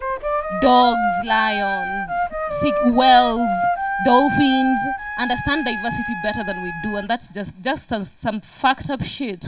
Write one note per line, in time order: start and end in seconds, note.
0.00 0.20 C5
0.21 0.41 D5
0.41 0.82 D#5
0.82 1.24 F5
1.26 2.08 G5
2.08 2.29 F5
2.30 2.49 D#5
2.49 2.91 D5
2.91 3.33 D#5
3.35 3.76 F5
3.76 4.97 G5
4.97 7.06 G#5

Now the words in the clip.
dogs, lions, sig- whales, dolphins understand diversity better than we do, and that's just just some, some fucked up shit